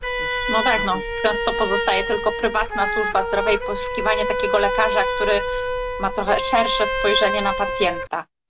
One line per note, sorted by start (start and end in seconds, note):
0.02 0.89 B4
0.89 2.68 A#4
2.70 3.15 G#4
3.15 3.59 A#4
3.59 6.26 B4
6.26 8.05 C5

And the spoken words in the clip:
No tak, no. Często pozostaje tylko prywatna służba zdrowia i poszukiwanie takiego lekarza, który ma trochę szersze spojrzenie na pacjenta.